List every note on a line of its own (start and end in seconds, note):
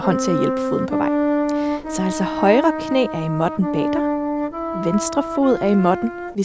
0.00 0.88 C4
0.88 1.79 D4
1.83 3.60 D#4
3.60 4.51 D4
4.51 5.40 E4
5.40 6.31 F4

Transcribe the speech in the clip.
hånd til at hjælpe foden på vej. Så altså højre knæ er i måtten bag dig, venstre fod er i måtten ved